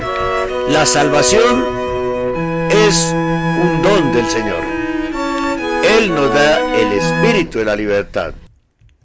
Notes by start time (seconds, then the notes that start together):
0.00 A#3 F#4 C#5 E5
0.48 B3 B4 D#5
1.87 B2
2.33 E3 E4 G#5
4.16 E4
4.68 D#4
5.12 C#4 C#5 A5
5.57 B3 G#4 G#5
6.04 A3 C#5 F#5
6.53 B3 D#4 B4
6.95 E3 B3 G#5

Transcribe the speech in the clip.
La salvación es un don del Señor. Él nos da el espíritu de la libertad.